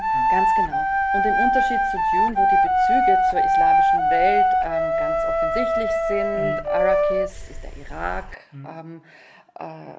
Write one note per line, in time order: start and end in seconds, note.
0.00 0.67 A5
0.70 1.96 G5
1.96 2.29 A5
2.35 2.65 G5
2.65 3.32 F#5
3.33 3.97 G5
3.97 4.64 F#5
4.67 6.63 E5
6.63 7.30 D5